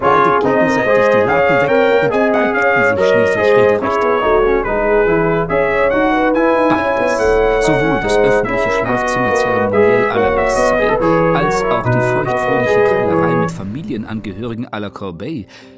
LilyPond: <<
  \new Staff \with { instrumentName = "trumpet" } { \time 4/4 \tempo 4 = 142 cis''4 dis''2 f''4 | g''4 gis''8 fis''8 f''4 dis''4~ | dis''4 cis''2 b'4~ | b'4 e''4 fis''4 gis''4~ |
gis''4 fis''2. | e''4 dis''2 e''4 | fis''8 e''8 dis''4 cis''2 | b'4 dis''2 cis''4 | }
  \new Staff \with { instrumentName = "horn" } { \time 4/4 gis'4. ais'8 c''4 cis''4~ | cis''4 dis''4 cis''2 | c''4 gis'4 fis'4 gis'4~ | gis'4 cis''4. b'4. |
cis''2. c''4 | gis'8 ais'8 b'2. | cis''4. b'4. ais'4 | fis'4 b'2. | }
  \new Staff \with { instrumentName = "trombone" } { \time 4/4 f'4 dis'4 gis'2 | ais'4 gis'2 ais'4 | gis'4 e'4 dis'8 cis'8 dis'4 | e'4 gis'4 fis'4 e'4~ |
e'2 dis'8 cis'8 dis'4 | e'4 fis'2 gis'4 | fis'4. gis'16 a'16 gis'4 fis'8 e'8 | dis'4 fis'4 gis'2 | }
  \new Staff \with { instrumentName = "tuba" } { \time 4/4 cis'4 c'4 gis4 cis'4 | c'8 ais8 c'4 cis'4 fis4 | gis4 cis'8 b8 a4 gis4 | e4 cis'4 dis'4 e'8 dis'8 |
cis'8 b8 a2 gis4 | cis'4 b4 ais4 gis4 | ais4 b4 e4 fis4 | b,4 b8 ais8 gis8 fis8 e4 | }
>>